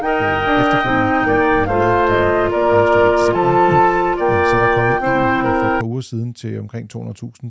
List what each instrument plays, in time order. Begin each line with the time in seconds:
0.00 bassoon D#4, clarinet A#4, oboe D#5, flute G5
0.45 bassoon D4
0.83 bassoon C4, clarinet D#4
1.24 bassoon A#3, oboe D5
1.65 bassoon A3, clarinet F4, oboe C5, flute F5
2.07 flute D#5
2.50 bassoon A#3, oboe A#4, flute D5
3.32 bassoon F3, oboe A4, flute A5
4.16 bassoon A#3, oboe D5, flute G5
4.99 bassoon C4, clarinet E4, oboe C5
5.43 oboe A#4